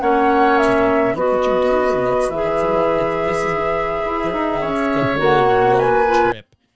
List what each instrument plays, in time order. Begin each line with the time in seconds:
0.00 bassoon A#3, clarinet C#4, oboe C#5, flute F#5
0.58 flute E5
1.14 bassoon B3, clarinet F#4, oboe B4, flute D#5
2.28 bassoon E3, clarinet G#4, flute E5
4.05 bassoon E4
4.32 bassoon D#4
4.60 bassoon C#4, oboe C#5
5.17 bassoon A#3, clarinet F#4, flute F#5
5.77 oboe B4, flute G#5
6.07 clarinet F4